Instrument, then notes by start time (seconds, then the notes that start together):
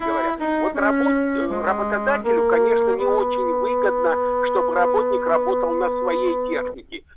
bassoon
0.00 E4
0.40 D#4
0.74 C#4
1.50 G#3
2.23 A#3
2.97 B3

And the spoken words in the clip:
говоря, вот работ- э, работодателю, конечно, не очень выгодно, чтобы работник работал на своей технике.